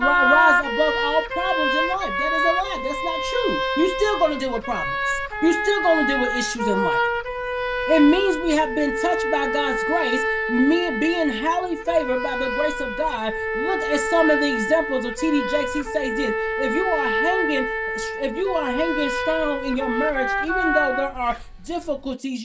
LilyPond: \new Staff \with { instrumentName = "oboe" } { \time 4/4 \tempo 4 = 91 f'4 ais'4 c''4 cis''4 | c''2. cis''4 | gis'2 ais'4 b'4~ | b'4 a'2.~ |
a'2 b'2 | a'2. b'4 | a'1 | b'2 a'8 g'8 fis'4 | }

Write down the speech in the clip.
rise above all problems in life. That is a lie. That's not true. You're still going to deal with problems. You're still going to deal with issues in life. It means we have been touched by God's grace, me being highly favored by the grace of God. Look at some of the examples of T.D. Jakes. He says this: if you are hanging, if you are hanging strong in your marriage, even though there are difficulties,